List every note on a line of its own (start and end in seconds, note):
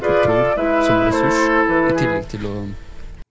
0.00 0.55 F4
0.00 0.26 G#4
0.00 0.27 B4
0.00 0.56 D5
0.26 0.53 A4
0.26 0.55 A4
0.56 1.10 G#3
0.56 2.21 E4
0.56 1.12 B4
0.56 1.11 E5
1.10 1.65 A3
1.10 1.94 A4
1.10 1.66 C5
1.67 2.22 E3
1.67 2.22 B4
1.94 2.22 G#4